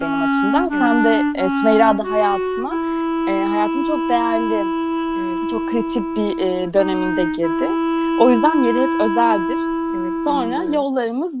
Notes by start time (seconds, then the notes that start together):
0.00 C#4
0.67 D4
1.35 C#4
2.01 F#4
2.67 E4
6.73 D#4
7.39 E4